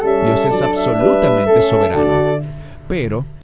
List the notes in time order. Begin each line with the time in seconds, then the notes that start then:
0.00 G3 C#4 A4 E5
0.50 F#3 D4 D5
0.74 E5
0.98 G3 B4
1.46 A3 C#4 A4
1.91 D3 F#4 D5